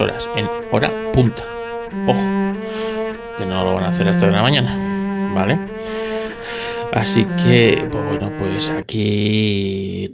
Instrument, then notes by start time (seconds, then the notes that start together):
cello
0.00 A#3
0.62 A3
1.27 A#3
1.91 G3
2.54 A3
3.14 A#3
3.78 F3
4.44 G3
5.67 A3
6.31 A#3
6.97 G3
7.27 F3
7.60 D#3
7.89 D3
8.21 D#3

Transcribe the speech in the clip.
horas en hora punta. Ojo, que no lo van a hacer hasta de la mañana, ¿vale? Así que, pues bueno, pues aquí